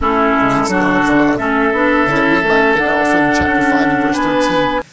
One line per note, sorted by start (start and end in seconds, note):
0.00 0.35 A3
0.00 0.69 C#4
0.00 0.70 E4
0.00 1.36 A4
0.39 0.68 G#3
0.68 1.02 F#3
0.68 1.37 D4
0.68 1.38 F#4
1.06 1.39 D3
1.36 1.72 A3
1.36 1.72 C#4
1.36 4.12 A4
1.36 2.74 E5
1.72 2.07 B3
1.72 2.08 D4
2.08 2.42 C#4
2.08 2.42 E4
2.42 2.76 A3
2.42 2.77 C#4
2.77 3.45 D4
2.77 4.82 D4
2.77 4.14 F#5
3.45 4.14 C#4
4.12 4.82 B3
4.12 4.81 B4
4.12 4.82 G#5